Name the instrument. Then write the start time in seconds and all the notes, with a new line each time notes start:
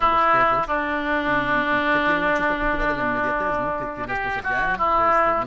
oboe
0.00 E4
0.67 D4
4.07 G4
4.43 F#4
4.78 E4